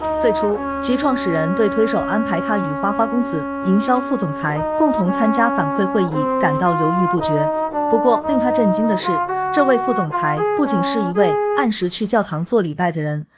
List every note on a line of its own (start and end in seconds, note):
0.00 0.53 D#4
0.54 4.52 C#4
4.55 5.05 D#4
5.05 6.11 C#4
6.12 6.64 C4
6.64 7.17 F4
7.19 7.71 D#4
7.71 8.22 D4
8.22 9.02 D#4
9.03 9.28 F4
9.28 10.07 F#4
10.11 10.37 F4
10.37 10.63 G#4
10.63 11.15 C#4
11.15 11.68 G#4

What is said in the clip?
最初，其创始人对推手安排他与花花公子营销副总裁共同参加反馈会议感到犹豫不决。不过，令他震惊的是，这位副总裁不仅是一位按时去教堂做礼拜的人。